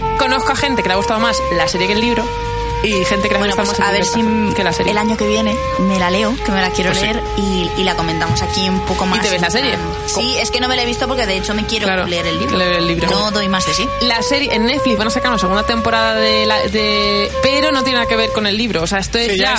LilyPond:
\new Staff \with { instrumentName = "saxophone" } { \time 4/4 \tempo 4 = 104 a'4 ais'4 c''4 ais'4~ | ais'4 c''4 ais'2~ | ais'4 c''2 gis'4~ | gis'1~ |
gis'1~ | gis'4 cis''4. b'8 cis''4~ | cis''8 b'8 ais'8 c''8 cis''2 | c''4 cis''4 c''2 | }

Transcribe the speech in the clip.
conozco a gente que le ha gustado más la serie que el libro y gente que Bueno, pues más a el ver si que la serie. el año que viene me la leo, que me la quiero Pues sí. leer y, y la comentamos aquí un poco más. te ves la serie? plan- Sí, es que no me la he visto porque de hecho me quiero Claro, leer el libro. leer el libro. No doy más de sí. La serie en Netflix van a sacar una segunda temporada de, la, de pero no tiene nada que ver con el libro, o sea, esto es Sí, ya ya es